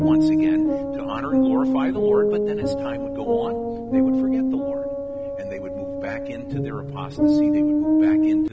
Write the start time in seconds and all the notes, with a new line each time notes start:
0.00 D#4
0.65 C#4
1.30 C4
1.95 G#3
2.61 C#4
3.25 A#3
3.91 C4
4.56 C#4
6.52 C#3
7.18 D4
7.81 D#4